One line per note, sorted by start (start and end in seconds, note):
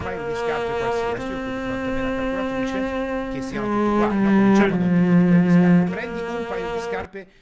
0.00 1.17 A#3
1.17 3.52 C4
3.53 4.11 G#3
4.11 4.70 G3
4.70 5.87 F3
5.87 7.05 A#3